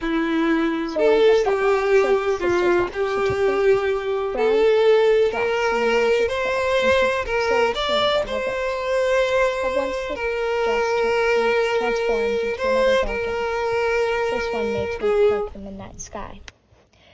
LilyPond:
\new Staff \with { instrumentName = "violin" } { \time 4/4 \tempo 4 = 124 e'2 a'4 g'4~ | g'4 f'4 g'2~ | g'4 a'2 ais'4~ | ais'4 c''2 ais'4 |
d''4 c''2.~ | c''4 ais'2.~ | ais'2 c''4 ais'4~ | ais'2. gis'4 | }